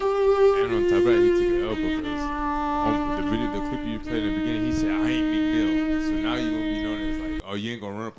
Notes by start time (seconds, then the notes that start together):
0.00 G4
0.67 F4
1.70 D#4
2.03 D4
4.04 D#4